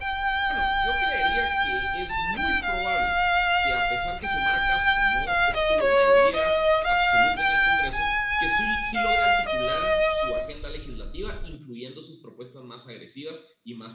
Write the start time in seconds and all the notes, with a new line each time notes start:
0.00 G5
2.09 A5
2.36 G5
2.62 F5
4.22 G5
5.26 F5
5.54 D#5
5.80 C#5
6.33 D#5
6.84 F5
7.36 G5
7.92 G#5
8.94 F5
9.46 D#5